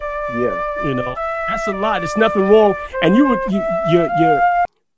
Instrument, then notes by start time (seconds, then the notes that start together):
flute
0.00 D5
1.15 E5
1.72 D5
2.92 C5
3.51 E5
4.07 F5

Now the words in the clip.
Yeah. You know, that's a lot. It's nothing wrong. And you would you your your